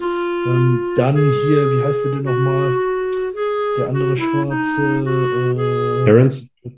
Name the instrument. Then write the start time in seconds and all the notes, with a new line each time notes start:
clarinet
0.00 F4
1.12 G#4
2.23 F#4
3.33 G#4
3.91 F#4
4.17 E4
4.47 D#4
5.02 F#4
5.55 G#4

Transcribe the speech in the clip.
Ähm, dann hier, wie heißt der denn nochmal? Der andere Schwarze. Äh, Terrence?